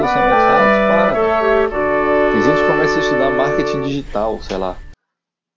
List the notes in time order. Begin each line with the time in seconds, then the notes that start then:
0.00 B3 B4 D5 F#5
0.30 A3 G5
0.57 G3 E5
1.13 A3 A4 C#5
1.41 G4
1.69 D3 F#4 A4 D5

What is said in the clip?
os 100 metros rasos? Para, velho. Tem gente que começa a estudar marketing digital, sei lá.